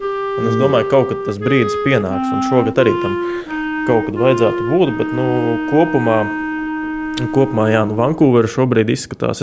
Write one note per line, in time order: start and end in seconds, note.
0.00 1.38 G4
1.38 2.06 G#4
2.06 2.74 C4
2.74 3.43 F4
3.45 4.12 D#4
4.12 4.81 F4
4.81 8.26 D#4